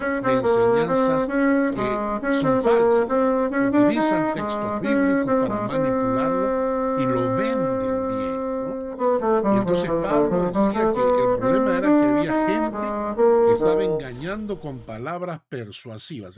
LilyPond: \new Staff \with { instrumentName = "bassoon" } { \time 4/4 \tempo 4 = 137 cis'8 c'8 ais4 c'4 cis'4 | gis4 cis'8 c'8 ais4 c'4 | cis'8 d'8 dis'4 gis4 cis'4 | c'8 gis8 c'2.~ |
c'1~ | c'8 b8 a8 g8 f8 e8 d8 f8 | g8 a8 b4 c'4 d'4 | dis'4 gis4 ais4 dis4 | }